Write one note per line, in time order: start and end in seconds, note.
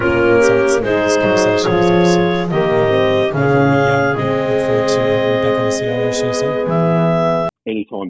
0.00 0.82 A#3
0.00 0.82 C#4
0.00 0.39 F4
0.00 0.82 A#4
0.39 0.81 G4
0.82 1.23 G#3
0.82 1.66 D#4
0.82 2.51 G#4
0.82 1.64 C5
1.23 1.65 F#3
1.64 2.51 F3
1.64 2.50 F4
1.64 2.47 C#5
2.50 3.31 D#3
2.50 2.87 A#3
2.50 3.35 G4
2.50 3.33 D#5
2.87 3.29 C4
3.31 4.15 C#3
3.31 4.16 C#4
3.31 4.16 F5
3.37 7.49 G#4
4.16 6.66 G#3
4.16 5.83 C4
4.16 6.66 D#5
5.83 7.49 B3
6.66 7.49 E3
6.66 7.49 E5